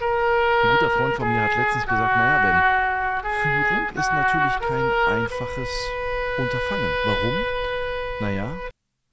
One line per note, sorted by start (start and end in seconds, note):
0.00 1.19 A#4
1.20 1.86 G#4
1.86 3.23 F#4
3.23 3.91 G#4
3.96 4.60 F#4
4.60 5.28 A#4
5.30 8.71 B4